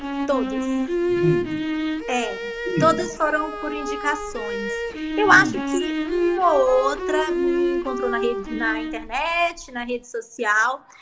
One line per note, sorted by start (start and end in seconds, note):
0.00 0.28 C#4
0.28 0.86 C4
0.88 1.45 F4
1.45 2.00 D#4
2.00 3.16 A#4
3.21 4.35 G#4
4.35 4.94 A#4
4.94 5.52 D#4
5.53 5.80 C#4
5.80 6.09 D#4
6.09 6.38 F4
6.42 6.66 G4
6.66 6.96 G#4
6.98 7.25 F#4
7.25 7.83 F4
7.85 8.44 G4
8.45 9.03 D#4